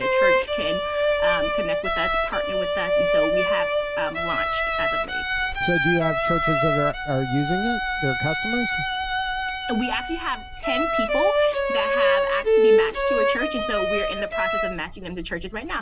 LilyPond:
\new Staff \with { instrumentName = "violin" } { \time 4/4 \tempo 4 = 130 c''4 d''2. | e''4 d''2.~ | d''4 e''2 fis''4 | g''4 e''2 fis''4~ |
fis''1~ | fis''2. e''4 | d''4 cis''2 a'4 | cis''4 dis''2 e''4 | }